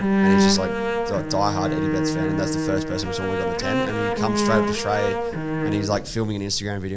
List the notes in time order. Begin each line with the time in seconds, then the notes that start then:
0.00 G3
0.55 A#3
1.16 D#3
3.03 A#3
3.61 C4
3.89 A#3
4.16 G#3
4.74 A#3
5.34 D#3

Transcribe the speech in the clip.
and he's just like a diehard Eddie Betts fan, and that's the first person we saw when we got in the tent, and he comes straight up to Trey. And he's like filming an Instagram video.